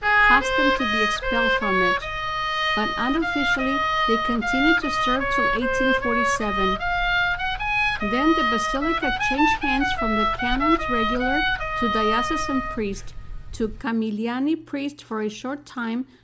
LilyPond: \new Staff \with { instrumentName = "oboe" } { \time 4/4 \tempo 4 = 150 gis'4 c''4 dis''4 c''4 | cis''4 dis''2. | f''4 dis''2 f''4 | dis''4 cis''4 c''4 cis''4 |
dis''4 f''4. fis''8 gis''4 | dis''2 e''8 fis''8 gis''8 a''8 | gis''8 fis''8 e''4 fis''8 e''8 dis''4 | fis''4 dis''2. | }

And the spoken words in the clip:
caused them to be expelled from it. But unofficially, they continued to serve till 1847. Then the basilica changed hands from the canons regular to diocesan priest, to Camilliani priest for a short time,